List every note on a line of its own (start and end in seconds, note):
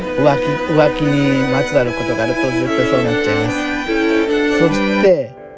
0.00 1.83 B3
0.00 1.82 D#4
0.00 1.02 B4
0.00 2.67 B4
1.04 1.85 F#5
1.85 3.06 E4
1.85 2.64 E4
1.85 2.66 G#5
2.64 3.05 C#4
2.64 3.48 A4
2.64 3.06 E5
3.07 3.24 D4
3.07 3.86 D4
3.07 3.47 F#5
3.24 3.45 C4
3.45 3.86 B3
3.45 3.87 B4
3.45 4.28 G5
3.86 4.28 C#4
3.86 4.27 E4
3.86 4.67 A4
4.27 5.06 D4
4.27 4.69 D4
4.27 4.71 F#5
4.67 5.06 G3
4.67 5.06 B4
4.67 5.06 G5